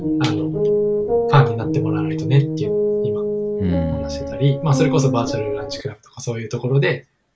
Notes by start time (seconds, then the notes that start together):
0.00 D#3
0.53 G#3
1.07 A#3
1.60 D#3
2.62 G#3
3.70 C#4
4.72 C4
5.25 C#4